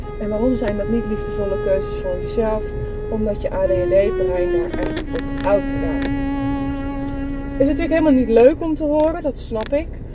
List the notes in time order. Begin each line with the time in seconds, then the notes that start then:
0.02 G#4
3.64 F4
4.00 F#4
4.35 F4
4.69 D#4
5.05 C#4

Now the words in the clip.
En waarom zijn dat niet liefdevolle keuzes voor jezelf? Omdat je ADHD-brein daar echt op oud gaat. Is natuurlijk helemaal niet leuk om te horen, dat snap ik.